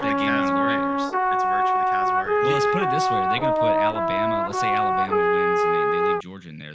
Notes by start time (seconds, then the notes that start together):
0.00 C#4
1.12 F#4
2.25 G#4
2.80 F#4
3.40 D#4
3.94 E4
4.51 F#4
5.10 G#4